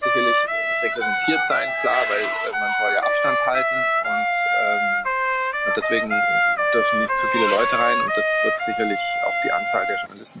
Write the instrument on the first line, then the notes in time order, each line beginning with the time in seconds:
trumpet
0.01 D5
0.47 E5
1.00 F#5
1.50 E5
2.52 F#5
3.01 D5
3.53 E5
4.04 F5
5.04 C5
5.52 D5
5.81 D#5
6.09 F5
6.56 D5
7.08 C5
7.57 C#5
8.07 D#5
8.59 F5